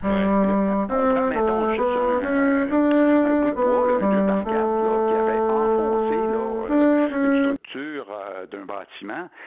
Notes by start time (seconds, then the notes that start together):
0.02 G3
0.88 C4
1.33 A3
1.77 B3
2.22 C#4
2.70 D4
3.55 B3
4.00 G3
4.44 A3
6.67 D4
7.09 C#4